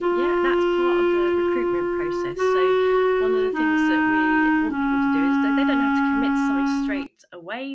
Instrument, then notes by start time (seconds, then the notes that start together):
clarinet
0.01 F4
2.36 F#4
3.52 D#4
4.70 C#4